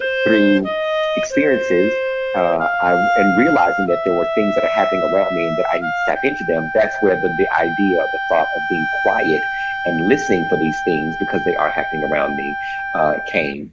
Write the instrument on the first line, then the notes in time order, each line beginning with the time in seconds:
clarinet
0.00 C5
0.63 D#5
1.29 C5
2.58 F5
3.87 E5
5.80 F5
6.13 G5